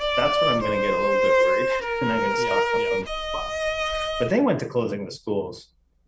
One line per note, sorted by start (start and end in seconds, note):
0.00 0.60 D5
0.60 1.81 C5
1.81 3.03 A#4
3.06 4.28 D#5